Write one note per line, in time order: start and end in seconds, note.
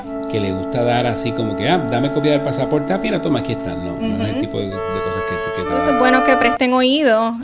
0.00 5.62 A3
0.00 4.69 C#4
0.00 4.70 A4
0.00 5.64 E5
4.70 6.57 A4
4.70 5.64 C#5
5.62 6.56 D4
5.62 6.57 D5
5.62 6.57 F5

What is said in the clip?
que le gusta dar así como que, ah, dame copia del pasaporte, ah, mira, toma, aquí están. No, no es el tipo de, cosas que, que Entonces es bueno que presten oído